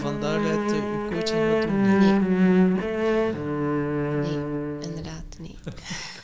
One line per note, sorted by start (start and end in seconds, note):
0.00 1.11 G#3
1.13 1.68 A3
1.68 2.20 G3
2.20 2.76 F#3
2.81 3.33 A3
3.33 5.00 D3